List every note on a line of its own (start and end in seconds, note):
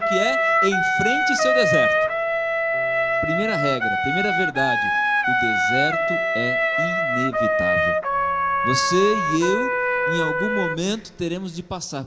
0.00 0.70 E5
0.70 1.38 F#5
1.38 2.08 D#5
2.09 3.80 E5
3.80 4.50 F#5
4.54 5.23 G#5
5.23 5.92 F#5
5.92 7.31 E5
7.32 8.02 D#5
8.03 9.40 C#5
9.40 10.79 B4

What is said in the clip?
que é enfrente seu deserto. Primeira regra, primeira verdade, o deserto é inevitável. Você e eu, em algum momento, teremos de passar